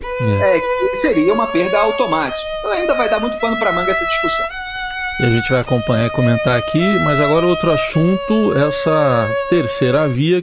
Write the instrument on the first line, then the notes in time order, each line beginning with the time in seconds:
violin
0.02 B4
1.12 C#5
2.27 D#5
3.40 E5
4.50 F#5
5.66 D#5
6.79 E5
7.34 D#5
7.91 C#5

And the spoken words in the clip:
é. É, que seria uma perda automática. Então ainda vai dar muito pano para manga essa discussão. E a gente vai acompanhar e comentar aqui, mas agora outro assunto, essa terceira via